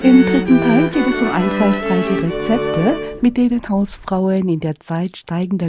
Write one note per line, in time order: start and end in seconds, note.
0.00 0.47 F#3
0.00 0.23 C#4
0.00 0.45 A4
0.00 0.46 F#5
0.24 0.45 D#4
0.45 0.92 E3
0.45 0.90 E4
0.45 0.90 G4
0.45 0.91 G5
0.92 1.12 B3
0.92 1.81 D4
0.92 1.37 F#4
0.92 1.37 F#5
1.12 1.35 A3
1.36 1.80 G3
1.36 1.80 B4
1.36 2.27 E5
1.80 2.25 A3
1.80 2.26 C#4
1.80 2.02 A4
2.04 2.26 G4
2.26 3.17 D3
2.26 3.19 A3
2.26 3.16 F#4
2.26 3.19 D5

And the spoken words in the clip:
Im dritten Teil geht es um einfallsreiche Rezepte, mit denen Hausfrauen in der Zeit steigender